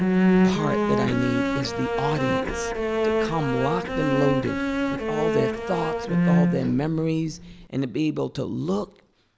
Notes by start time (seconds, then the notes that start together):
0.00 F#3
0.53 G#3
1.11 C#4
1.64 A#3
2.16 C4
2.49 A#3
2.75 A3
3.29 A#3
3.87 C4
4.45 C#4
4.98 A3
5.54 A#3
6.07 F3